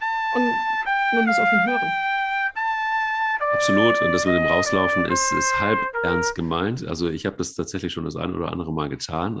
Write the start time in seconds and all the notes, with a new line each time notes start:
0.00 A5
0.85 G5
1.26 F5
1.66 G5
2.55 A5
3.40 D5
4.24 D#5
4.65 D5
5.09 C5
5.93 A#4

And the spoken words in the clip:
Und man muss auf ihn hören. Absolut. Und das mit dem Rauslaufen ist, ist halb ernst gemeint. Also ich habe das tatsächlich schon das ein oder andere Mal getan.